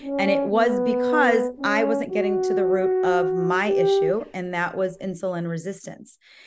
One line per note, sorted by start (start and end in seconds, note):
0.00 0.50 C#4
0.50 1.54 B3
1.57 2.08 C#4
2.08 3.64 F#4
3.64 4.16 G4